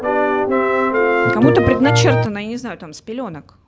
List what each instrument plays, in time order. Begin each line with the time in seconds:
0.00 tuba B3, trombone D4, horn G4, trumpet D5
0.46 tuba C4, trombone C4, trumpet E5
0.91 tuba A3, horn F4, trumpet F5
1.39 tuba A#3, trombone A#3, trumpet D5
1.56 trombone C4, trumpet D#5
1.81 tuba A#2, trombone D4, horn A#4, trumpet F5
2.05 trombone D#4, trumpet G5